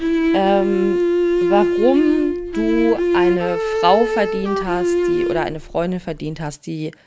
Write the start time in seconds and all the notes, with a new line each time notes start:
0.00 E4
0.41 F4
2.53 E4
2.97 F4
3.39 A4
4.44 G4
4.67 F4